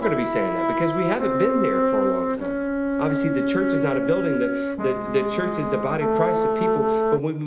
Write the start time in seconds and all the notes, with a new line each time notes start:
0.00 E4
1.18 C4
2.39 C#4
4.77 G#3
5.99 A3